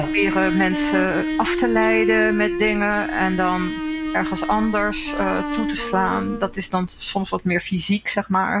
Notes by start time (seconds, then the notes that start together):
0.00 D#4
0.70 D4
1.09 D#4
1.45 F4
2.89 D#4
5.05 D4
5.77 A#3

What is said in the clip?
proberen mensen af te leiden met dingen en dan ergens anders uh, toe te slaan. Dat is dan soms wat meer fysiek, zeg maar.